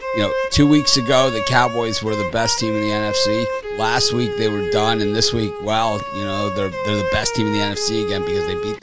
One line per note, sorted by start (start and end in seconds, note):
0.00 0.50 C5
0.50 2.05 C#5
2.05 2.31 C5
2.35 2.59 A#4
2.59 3.62 C5
3.62 5.68 G#4
5.69 6.71 C#5
6.71 7.21 C5
7.21 7.73 A#4
7.74 8.77 G#4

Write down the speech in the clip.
you know, two weeks ago, the Cowboys were the best team in the NFC. Last week, they were done. And this week, well, you know, they're, they're the best team in the NFC again because they beat